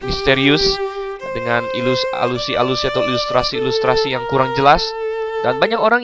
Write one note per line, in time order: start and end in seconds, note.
0.01 1.19 G4
1.19 2.34 C5
2.34 3.51 D5
3.52 4.10 A4
4.10 4.69 A#4
4.72 5.90 A4